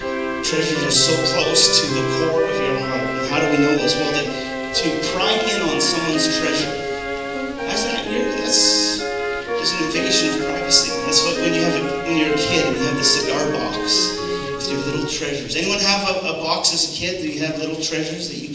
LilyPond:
<<
  \new Staff \with { instrumentName = "trumpet" } { \time 4/4 \tempo 4 = 127 c''4. d''8 e''4 d''4 | c''4 d''4 e''4 f''4 | g''4 e''2 f''4 | cis''4 dis''4 f''2 |
g''4 gis''2 f''4 | cis''4 dis''4 f''4 cis''4 | dis''4 f''2 cis''4 | dis''8 cis''8 c''4 cis''4 ais'4 | }
  \new Staff \with { instrumentName = "violin" } { \time 4/4 g'4 a'8 b'8 c''4 b'4 | g'4 b'4 c''2 | d''4 c''2. | ais'4 gis'2. |
ais'4 c''2 gis'4 | ais'4 gis'2 ais'4 | gis'4. ais'8 c''4 ais'4~ | ais'4 gis'2~ gis'8 fis'8 | }
  \new Staff \with { instrumentName = "cello" } { \time 4/4 e'4 f'4 g'4. f'8 | e'4 g'2 a'4 | g'2. f'4~ | f'4 dis'4 cis'2~ |
cis'4 dis'2 f'4~ | f'4 dis'4 cis'2 | dis'4 cis'4 c'4 f'4 | dis'2 cis'2 | }
  \new Staff \with { instrumentName = "tuba" } { \time 4/4 c'4 f4 c4 g4 | c4 g4 c'4 b8 a8 | b4 c'4 ais4 a4 | ais4 c'4 cis'4. c'8 |
ais4 gis2 cis'4 | ais4 c'4 cis'4 ais4 | c'4 cis'4 a4 ais8 gis8 | g4 gis8 fis8 f8 cis8 fis4 | }
>>